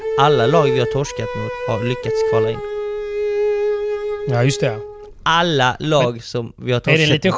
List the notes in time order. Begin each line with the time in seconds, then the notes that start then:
0.00 A4
1.04 B4
2.03 A4
2.52 G#4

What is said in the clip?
alla lag vi har torskat mot har lyckats kvala in. Ja just det. Alla lag som vi har Är torskat det en liten mot.